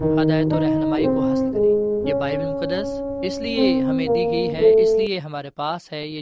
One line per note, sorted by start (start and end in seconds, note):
0.00 0.50 D#3
0.50 1.01 D#4
1.02 1.53 C4
1.53 2.03 G#3
2.03 3.56 C#4
3.56 4.06 C4
4.06 4.57 A#3
4.59 5.07 A3